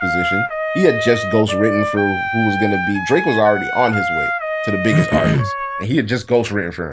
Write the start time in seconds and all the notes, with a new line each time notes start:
0.00 F5
0.49 D#5
1.47 D5
1.96 G5
2.93 G#5
3.44 F#5
3.92 F5
4.39 D#5
5.37 C#5